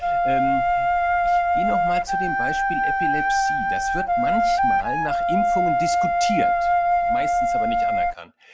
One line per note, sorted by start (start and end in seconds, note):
0.00 2.03 F5
2.06 4.07 G5
4.07 4.56 F5
4.56 4.82 G5
4.83 5.08 G#5
5.08 8.13 F5